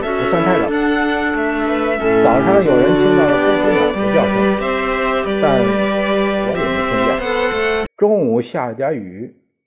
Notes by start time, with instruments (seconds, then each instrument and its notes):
0.00 cello C#4, clarinet F#4, viola A4, violin E5
0.35 clarinet E4
0.67 clarinet D4, cello D4, violin F#5
1.33 cello A3, violin E5
1.66 viola B4
1.96 cello A2, clarinet C#4, viola A4
2.36 viola G4
2.63 cello D3, clarinet D4, viola F#4, violin D5
3.28 cello B3, viola G4
3.61 viola A4
3.94 cello G3, clarinet G4, viola B4
4.58 cello C4, viola C5, violin E5
5.24 cello G3, viola B4, violin D5
6.55 cello C4, viola C5, violin E5
7.18 cello B3, clarinet A4, violin F#5
7.51 cello A3